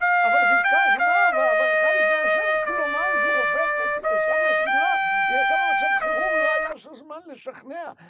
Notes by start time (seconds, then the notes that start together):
0.00 F5
0.64 G5
0.98 F5
1.32 D#5
2.65 D5
4.03 D#5
4.66 G5
6.01 D#5